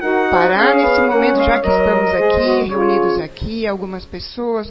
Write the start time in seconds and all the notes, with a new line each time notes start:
0.00 D#4 F#4 A#4 F#5
0.30 C5
0.52 C#4 G#4 C#5 F5
0.80 B3
1.10 A#3 C#4 F#5
1.34 G#3 F5
1.62 F#3 A#4 D#5
2.13 G#4 C5
2.19 G#3
2.41 F#4
2.67 C#3 G#4 C#5
2.73 F4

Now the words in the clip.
parar nesse momento, já que estamos aqui, reunidos aqui, algumas pessoas,